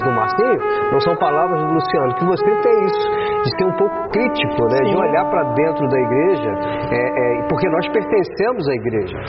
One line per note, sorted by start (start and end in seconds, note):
0.00 0.58 F#4
0.59 1.17 G#4
1.19 2.37 F#4
2.37 3.50 G#4
3.50 4.09 E4
4.13 8.24 D4